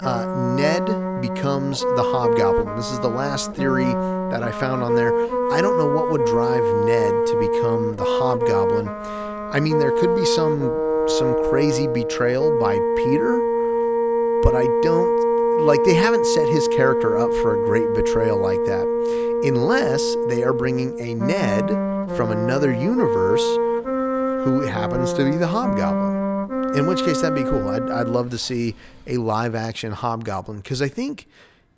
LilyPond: \new Staff \with { instrumentName = "bassoon" } { \time 4/4 \tempo 4 = 68 fis2 b8 ais8 gis4 | fis4 gis8 ais8 b4 ais4~ | ais4 b8 ais8 gis4 ais4 | dis2 ais2~ |
ais1~ | ais1 | g4 f4 ais4 c'4 | f4 g4 c'2 | }